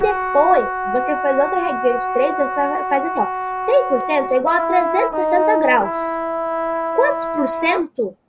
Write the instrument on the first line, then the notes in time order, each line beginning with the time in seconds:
trombone
0.00 F#4
4.46 E4
5.12 D#4
5.81 E4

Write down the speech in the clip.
depois, você faz outra regrinha de 3, você faz assim, ó, 100% é igual a 360 graus. Quantos por cento,